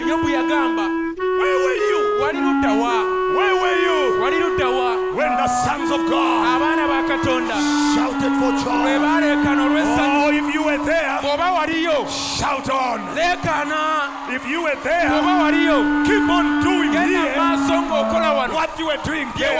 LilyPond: \new Staff \with { instrumentName = "clarinet" } { \time 4/4 \tempo 4 = 104 e'2 fis'4 gis'4 | cis'4 fis'2.~ | fis'4 b4 e'2~ | e'4 d'4 cis'4 d'4~ |
d'2. cis'4~ | cis'1~ | cis'2 d'2~ | d'2 cis'4 a4 | }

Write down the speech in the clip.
yobu yagamba Where were you? wali ludda wa Where were you wali when the sons of God abaana ba katonda shouted for joy? olw'essanyu Oh, if you were there, bw'oba waliyo shout on. leekaana If you were there, bw'oba waliyo keep on doing genda here maaso ng'okola wano what you were doing bye there.